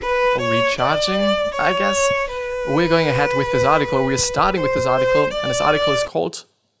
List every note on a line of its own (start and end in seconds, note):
0.02 0.38 B4
0.38 0.76 C#5
0.78 1.52 D5
1.52 2.27 C#5
2.27 4.55 B4
4.55 5.30 C5
5.30 6.06 D5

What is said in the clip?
or recharging, I guess, we're going ahead with this article. We're starting with this article, and this article is called,